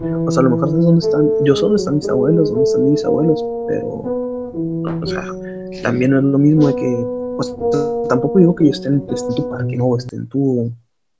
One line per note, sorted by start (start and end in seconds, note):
0.00 1.00 E3
1.01 1.51 A3
1.51 1.76 G#3
1.76 2.02 F#3
2.03 2.53 G#3
2.54 3.03 A3
3.03 4.03 A#3
4.03 4.53 B3
4.53 5.04 E3
5.04 6.55 F#3
6.57 7.57 B3
7.60 8.57 A#3
8.57 9.08 F#3
9.08 9.58 B3
9.58 10.08 B2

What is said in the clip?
o sea, a lo mejor sabes dónde están, yo sé dónde están mis abuelos, dónde están mis abuelos, pero, o sea, también no es lo mismo de que, o sea, tampoco digo que yo esté en, tu parque, no, o esté en tu,